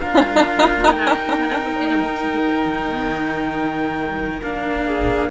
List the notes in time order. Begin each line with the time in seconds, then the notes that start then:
0.00 D4 F4 A#4 F5
0.88 D#4 G5
2.65 D#3
4.42 A#3 D4 F5
4.85 G#4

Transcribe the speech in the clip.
Also, ich, ich hatte unten in der Buchse einen Pickel. Oh Mann.